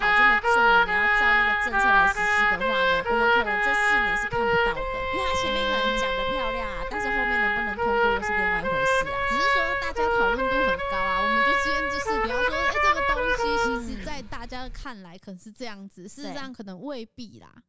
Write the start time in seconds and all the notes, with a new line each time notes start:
0.00 G#4
0.43 A#4
0.86 G#4
1.71 G4
2.14 G#4
2.60 C5
3.04 A#4
3.44 G#4
4.31 A#4
4.75 C5
6.91 G#4
7.77 A#4
8.20 G#4
8.63 C5
9.05 C#5
9.95 A#4
10.37 C5
10.77 C#5
12.05 A4
12.29 B4
12.51 C#5
12.73 D5
12.95 C#5
13.16 B4
13.38 A#4